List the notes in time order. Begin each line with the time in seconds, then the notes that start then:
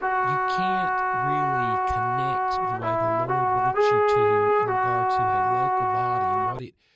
0.01 F#4
2.81 E4
3.28 F#4
3.74 G#4
4.67 F#4